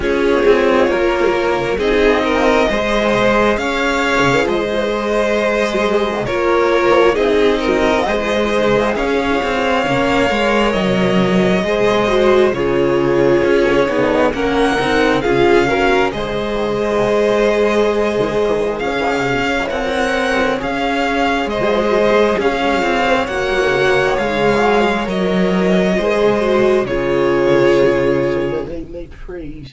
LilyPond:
<<
  \new Staff \with { instrumentName = "violin" } { \time 4/4 \tempo 4 = 67 cis''2 dis''2 | f''4 dis''2 cis''4 | dis''2 f''2 | dis''2 cis''2 |
fis''4 f''4 dis''2~ | dis''4 f''4 fis''4 f''4 | dis''4 f''4 fis''4 f''4 | dis''2 cis''2 | }
  \new Staff \with { instrumentName = "violin" } { \time 4/4 gis'4 ais'4 gis'8 ais'8 c''4 | cis''4 c''2 ais'4 | gis'8 ais'8 c''4 cis''2~ | cis''4 c''4 gis'2 |
ais'4 gis'8 ais'8 c''2~ | c''4 cis''2. | c''4 cis''2.~ | cis''4 c''4 gis'2 | }
  \new Staff \with { instrumentName = "viola" } { \time 4/4 f'2 dis'4 gis'4~ | gis'2. f'4 | dis'4 gis'2 cis'8 ais'8~ | ais'4 gis'8 fis'8 f'4. dis'8 |
cis'8 dis'8 f'8 fis'8 gis'2~ | gis'2 ais'4 gis'4~ | gis'2 fis'4 gis'4 | ais'4 gis'8 fis'8 f'2 | }
  \new Staff \with { instrumentName = "cello" } { \time 4/4 cis'8 c'8 ais4 c'4 gis4 | cis'4 gis2 ais4 | c'4 gis4 cis'8 c'8 ais8 gis8 | fis4 gis4 cis4 cis'8 b8 |
ais8 c'8 cis'4 gis2~ | gis4 cis'4 c'4 cis'4 | gis4 cis'8 c'8 ais4 gis4 | fis4 gis4 cis2 | }
>>